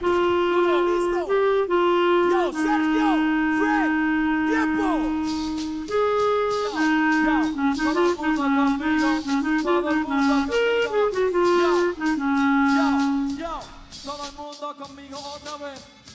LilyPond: \new Staff \with { instrumentName = "clarinet" } { \time 4/4 \tempo 4 = 143 f'2. g'4 | f'2 dis'2~ | dis'1~ | dis'2 gis'2 |
dis'2 cis'8 dis'8 f'8 dis'8 | cis'4 dis'4 cis'8 dis'8 f'8 dis'8 | cis'4 ais'4 gis'8 fis'8 f'4~ | f'8 dis'8 cis'2. | }